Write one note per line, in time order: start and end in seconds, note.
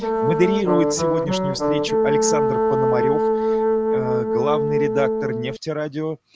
0.00 0.62 A3
0.64 0.95 D3
0.96 1.25 E3
1.25 1.56 F#3
1.57 1.86 D3
1.86 5.56 A3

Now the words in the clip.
Модерирует сегодняшнюю встречу Александр Пономарев, главный редактор «Нефтерадио»,